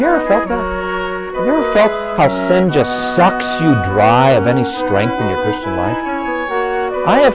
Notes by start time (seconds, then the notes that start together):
0.00 B3 D#4 F#4 D#5
0.25 E4 G#4
0.43 F#3 F#4 A#4 C#5
1.33 B3 B4 D#5
1.55 A#3
1.76 G#3 G#4 E5
2.21 F#3 C#4 A#4
2.66 B2 B3 F#4 D#5
3.86 B3 B4
4.28 A#3 C#4 F#5
4.71 B3 D#4 B4
4.95 C#4 E4
5.16 D#4 F#4
5.34 B3 D#4
5.60 E4 G#5
5.83 D#4
6.04 C#4 C#5
6.24 B3
6.47 A#3 F#4 F#5
6.89 B3 B4 D5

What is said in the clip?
you ever felt that? Have you ever felt how sin just sucks you dry of any strength in your Christian life? I have